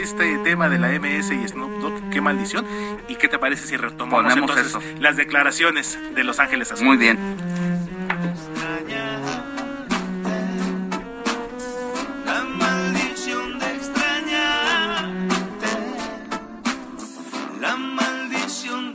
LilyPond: \new Staff \with { instrumentName = "cello" } { \time 4/4 \tempo 4 = 120 gis4 f4 g4 gis4 | g4 gis4 ais4 dis4~ | dis2.~ dis8. dis'16~ | dis'16 d'8 c'8 ais8 gis8 g8 f4 fis16~ |
fis16 f8 dis4 cis4 cis'4 fis16~ | fis2 ais4 b4 | cis'4 fis4 fis'4 cis'4 | dis'4 ais8 gis8 fis4 gis4 | }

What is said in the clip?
este tema de la MS y Snoop Dogg, qué maldición. ¿Y qué te parece si retomamos entonces las declaraciones de Los Ángeles Azules? Muy bien. La maldición de extrañarte. sensación